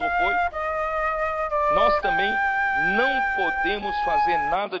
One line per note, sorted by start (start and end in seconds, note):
0.00 0.50 F5
0.51 1.49 D#5
1.49 2.00 D5
2.02 3.78 G5
3.79 4.54 G#5